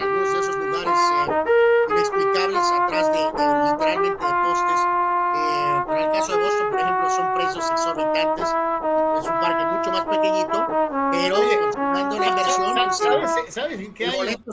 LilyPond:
\new Staff \with { instrumentName = "trombone" } { \time 4/4 \tempo 4 = 143 g'2 f'4 dis'8 ais'8~ | ais'8 gis'8 g'4 f'4 dis'4 | d'4 dis'8 g'8 f'2~ | f'2 dis'4 gis'4 |
fis'2 e'4 dis'4 | e'4 dis'4 e'2 | dis'4 e'8 dis'8 cis'4 gis'4 | cis'4 fis'2 gis'8 e'8 | }